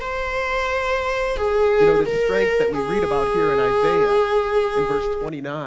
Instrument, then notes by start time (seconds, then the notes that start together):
viola
0.00 C5
1.36 G#4
2.05 A#4
2.73 G#4